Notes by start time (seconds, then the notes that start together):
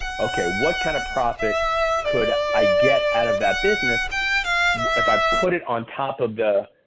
0.00 F#5
1.39 E5
2.04 D5
3.40 F#5
4.11 G5
4.44 F5
4.77 E5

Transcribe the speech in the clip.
okay, what kind of profit could I get out of that business if I put it on top of the